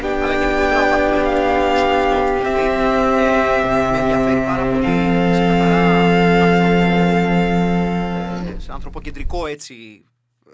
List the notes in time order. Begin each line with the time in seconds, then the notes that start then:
0.00 B3 D4 G4 G5
1.24 F5
2.41 C4 E5
3.63 C3
4.81 F3 A4 F5